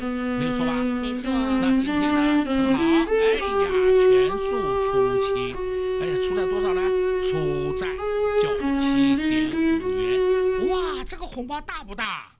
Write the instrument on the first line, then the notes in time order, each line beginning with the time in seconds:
viola
0.00 B3
1.24 C4
1.86 D4
2.45 C4
2.78 E4
3.06 A4
3.40 G4
3.69 F#4
4.28 G4
5.54 F#4
7.97 G#4
8.60 C#4
9.18 D#4
9.52 E4
9.80 F#4